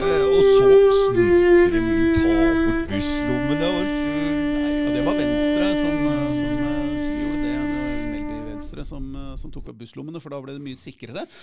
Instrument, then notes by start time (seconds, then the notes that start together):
viola
0.00 G4
1.14 F4
1.71 E4
2.90 D4